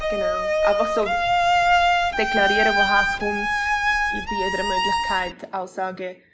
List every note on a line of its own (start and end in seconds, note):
0.00 1.05 D#5
1.05 2.12 F5
2.12 3.19 G5
3.19 4.26 G#5
4.26 5.32 A#5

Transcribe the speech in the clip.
genau, einfach so deklarieren, woher es kommt, bei jeder Möglichkeit auch sagen,